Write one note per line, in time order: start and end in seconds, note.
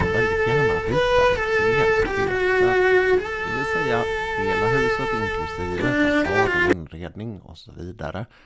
0.00 0.91 A4
0.91 1.36 B4
1.36 2.04 A4
2.05 2.27 G4
2.27 3.18 F#4
3.18 5.79 A4
5.81 6.25 D4
6.25 6.46 G4
6.46 6.69 F4